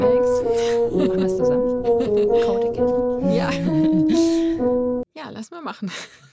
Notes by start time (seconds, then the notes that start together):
0.00 B3
0.44 A#3
0.93 F#3
1.39 B3
1.83 A#3
2.05 G#3
2.29 A#3
2.77 B3
3.21 C#4
3.66 D#4
4.12 E4
4.59 B3